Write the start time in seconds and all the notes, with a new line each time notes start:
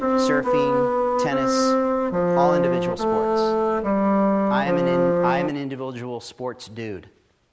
0.00 C4
0.43 B3
1.30 C4
2.11 F3
2.98 A3
3.83 G3
4.64 F3